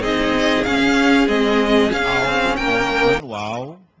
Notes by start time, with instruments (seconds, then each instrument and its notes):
0.00 cello C4, viola D#4, violin G#4 D#5
0.63 cello C#4, viola C#4, violin F5
1.27 cello G#3, viola C4, violin D#5
1.90 viola C#4, cello C#4, violin F5
2.25 cello C4
2.56 cello A#3, violin A#4 G5